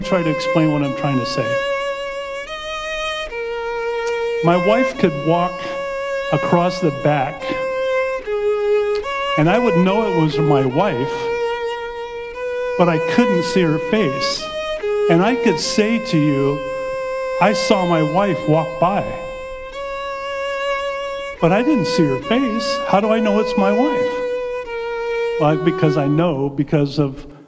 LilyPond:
\new Staff \with { instrumentName = "violin" } { \time 4/4 \tempo 4 = 73 c''4 cis''2 dis''4 | ais'4. c''8 cis''2~ | cis''4 c''4 gis'4 cis''8 b'8 | ais'8 gis'8 ais'2 b'4~ |
b'4 cis''8 dis''8 gis'8 ais'8 c''4~ | c''1 | cis''2 b'4 cis''4 | b'2 ais'4 fis'4 | }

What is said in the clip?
try to explain what I'm trying to say. My wife could walk across the back, and I would know it was my wife but I couldn't see her face. And I could say to you, I saw my wife walk by, but I didn't see her face. How do I know it's my wife? Well, because I know because of